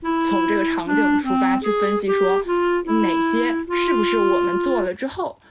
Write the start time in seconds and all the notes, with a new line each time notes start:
0.02 E4
0.84 D4
1.22 C4
1.61 G#4
2.05 G4
2.44 F4
2.84 E4
3.67 F4